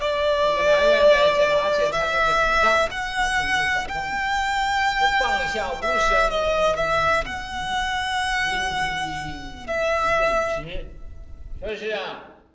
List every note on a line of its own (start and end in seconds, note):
0.00 1.92 D5
1.92 2.89 E5
2.91 3.88 F#5
3.88 5.81 G5
5.82 6.30 E5
6.30 6.76 D#5
6.76 7.24 E5
7.25 9.67 F#5
9.67 10.64 E5